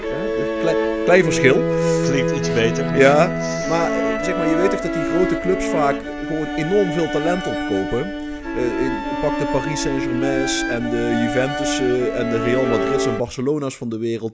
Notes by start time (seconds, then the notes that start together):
0.00 A3 E4 A4 C#5
1.21 E3 G#4 B4
2.40 B3 E5
3.60 A3 C#4 A4
4.20 B3 D4
4.80 C#4 E4
5.41 A3 C#4
6.00 D4 F#5
8.41 C#4 E4 A5
9.03 D4
9.62 E4
10.21 G5
10.80 D4 F#5
11.97 A3 C#4 E5
12.61 G4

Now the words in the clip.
Ja, klei, klein verschil. Klinkt iets beter. Ja, maar zeg maar, je weet toch dat die grote clubs vaak gewoon enorm veel talent opkopen. In, pak de Paris Saint-Germain's en de Juventus en de Real Madrid's en Barcelona's van de wereld.